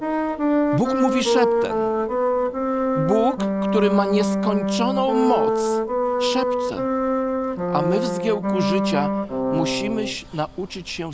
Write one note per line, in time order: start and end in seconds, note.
0.00 0.37 D#4
0.37 0.80 D4
0.83 1.24 C4
1.24 1.66 A#3
1.67 2.07 A3
2.07 2.50 B3
2.52 3.36 C4
3.36 5.05 G3
5.05 5.86 A3
5.86 6.71 B3
6.75 7.56 C4
7.56 8.40 F3
8.41 9.26 G3
9.27 10.11 C3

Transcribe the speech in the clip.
Bóg mówi szeptem. Bóg, który ma nieskończoną moc, szepce. A my w zgiełku życia musimy nauczyć się